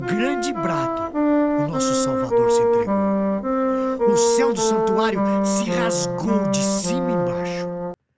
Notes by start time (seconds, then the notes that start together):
0.00 F4
0.54 E4
1.13 D4
1.71 C4
2.28 A#3
2.85 G3
3.42 C4
3.98 A#3
4.55 A3
5.14 G3
5.66 F3
6.25 G3
6.82 F3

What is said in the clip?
grande brado, o nosso Salvador se entregou. O céu do santuário se rasgou de cima embaixo.